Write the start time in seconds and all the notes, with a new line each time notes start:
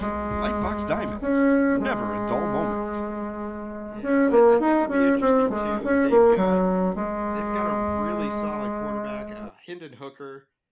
0.01 G#3
1.21 C#4
1.79 G#3
4.02 C#4
4.30 A#3
4.60 D#4
4.88 C#4
5.21 C4
5.49 G#3
5.84 C#4
6.09 A#3
6.36 F#3
6.95 G#3